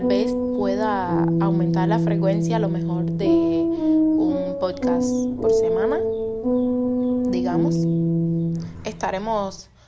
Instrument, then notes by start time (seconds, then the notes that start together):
tuba
0.00 B3
1.07 E3
3.23 E4
3.76 D#4
4.28 C#4
4.81 B3
5.41 A3
6.43 B3
7.50 E3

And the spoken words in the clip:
vez pueda aumentar la frecuencia a lo mejor de un podcast por semana, digamos. Estaremos